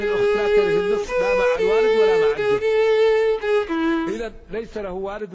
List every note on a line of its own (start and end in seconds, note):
0.00 1.04 G#4
1.08 1.57 B4
1.57 2.35 A4
2.36 2.60 G#4
2.60 3.39 A4
3.41 3.67 G#4
3.68 4.20 E4